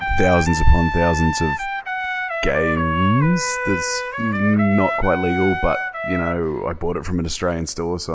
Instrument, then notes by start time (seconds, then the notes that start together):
trumpet
0.00 G5
0.45 A5
1.58 G5
1.85 F#5
2.29 E5
2.53 D5
2.76 C#5
3.21 B4
4.12 C#5
4.32 D5
4.58 E5
5.02 F#5
5.93 E5